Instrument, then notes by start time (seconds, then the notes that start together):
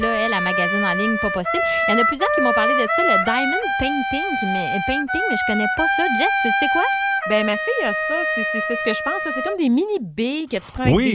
trumpet
0.00 D5
1.44 E5
2.19 D5
2.87 E5
3.25 F#5
3.61 G5
5.07 F#5
5.77 G5
7.21 D#5